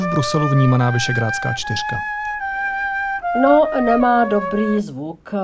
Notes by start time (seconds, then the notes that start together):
0.00 D5
0.79 G5
1.61 G#5
2.40 G5
3.21 F5
3.61 D#5
3.99 C#5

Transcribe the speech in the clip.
v Bruselu vnímaná Vyšegrádská čtyřka? No, nemá dobrý zvuk